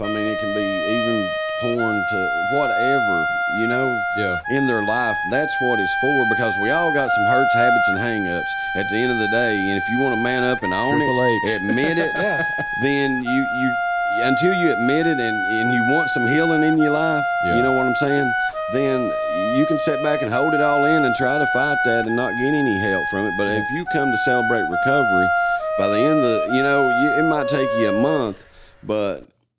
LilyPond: \new Staff \with { instrumentName = "clarinet" } { \time 4/4 \tempo 4 = 68 dis''2 f''2~ | f''4 gis''4 g''2 | f''4 g''2. | ais''4 gis''2 f''4~ |
f''4 fis''2 f''4~ | f''8 fis''8 dis''2 f''4 | fis''4 gis''2 fis''4 | f''4 dis''4 f''4 cis''4 | }